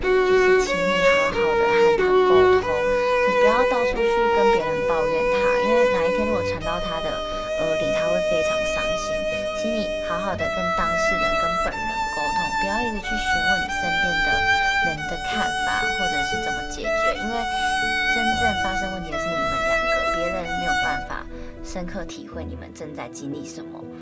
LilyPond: \new Staff \with { instrumentName = "violin" } { \time 4/4 \tempo 4 = 91 fis'4 cis''4 ais'4 fis'4 | b'2 ais'4 b'4~ | b'2 dis''2~ | dis''2.~ dis''8. e''16~ |
e''4.~ e''16 a''2 fis''16~ | fis''8. g''2 fis''4~ fis''16~ | fis''4. e''8 fis''2~ | fis''4 e''2 fis''4 | }